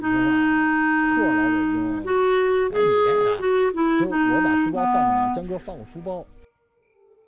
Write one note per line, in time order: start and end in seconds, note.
0.00 2.02 D#4
2.03 2.71 F#4
2.71 3.38 G#4
3.38 3.72 F#4
3.73 4.07 E4
4.07 4.72 D#4
4.72 5.40 B3